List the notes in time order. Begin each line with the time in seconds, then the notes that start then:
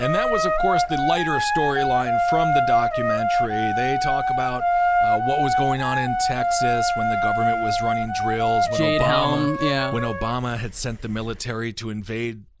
0.00 D#5
0.57 F5
0.88 F#5
1.14 G#5
1.74 F#5
2.04 F5
2.91 D#5
3.17 F5
3.47 F#5
4.59 F5
5.17 F#5
5.77 G#5
6.04 F#5
6.36 F5
8.06 F#5
8.38 F5
8.66 D#5
9.22 C#5